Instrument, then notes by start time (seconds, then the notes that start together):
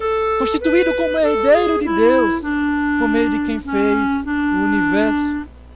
clarinet
0.00 A4
0.61 B4
1.22 A4
1.52 G#4
1.83 E4
2.41 D4
3.64 C#4
4.23 D4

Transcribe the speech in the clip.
constituído como herdeiro de Deus, por meio de quem fez o universo.